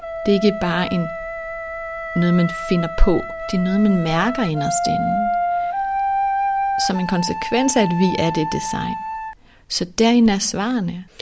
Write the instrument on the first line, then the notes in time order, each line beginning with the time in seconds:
flute
0.00 E5
4.53 F5
5.72 G5
6.93 A5